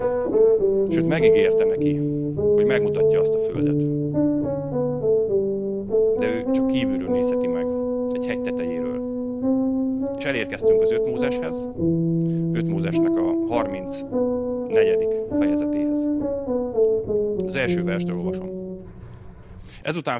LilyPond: \new Staff \with { instrumentName = "tuba" } { \time 4/4 \tempo 4 = 102 b8 a8 g8 e8 a4 d4 | gis4 a4 d4 d'8 cis'8 | b8 a8 g4 a8 b8 c'4 | b1 |
c'4 cis'4 a4 b4 | e2 e'4 cis'4 | b4 a4 d'4. cis'8 | b8 a8 gis8 fis8 f4 fis4 | }